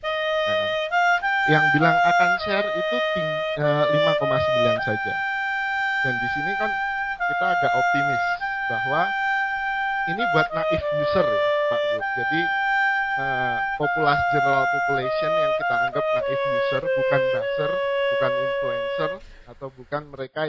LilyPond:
\new Staff \with { instrumentName = "clarinet" } { \time 4/4 \tempo 4 = 100 dis''4. f''8 g''4 f''4 | dis''2 d''4 dis''4 | g''1 | f''2 g''2~ |
g''4 f''8 dis''8 d''2 | g''2. f''4~ | f''4 dis''4 f''8 dis''8 cis''4 | c''4 cis''2. | }